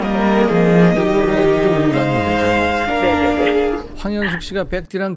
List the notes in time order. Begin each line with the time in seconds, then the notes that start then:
0.00 G3 A#3 A#4 D#5
0.48 F3 G#4
0.95 D#3 D#4 G4
1.91 G#3 C5 F5
2.86 A#3 D4 A#4
3.37 G#4